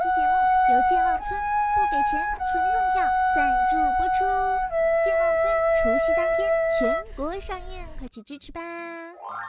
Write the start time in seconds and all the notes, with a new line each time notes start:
0.00 F#5
1.19 G#5
2.37 F#5
4.70 E5